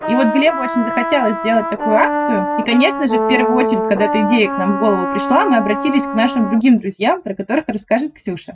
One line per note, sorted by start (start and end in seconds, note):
0.02 0.46 D#4
0.46 1.78 E4
1.78 2.67 D4
2.67 3.07 C#4
3.07 3.95 A3
3.98 4.41 D4
4.41 6.61 C#4